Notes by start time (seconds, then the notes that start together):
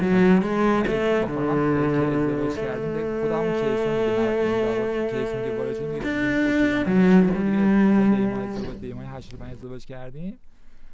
0.00 F#3
0.41 G#3
0.87 A3
1.27 D3
2.55 A3
6.03 D4
6.85 F#3
7.34 G3